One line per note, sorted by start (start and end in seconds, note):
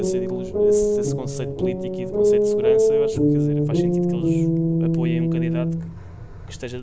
0.00 0.53 F#3
0.53 1.04 G#3
1.04 1.56 C#3
1.59 2.12 F#3
2.12 2.61 G#3
2.61 3.14 A3
3.16 3.68 D3
3.71 4.19 F3
4.19 5.77 E3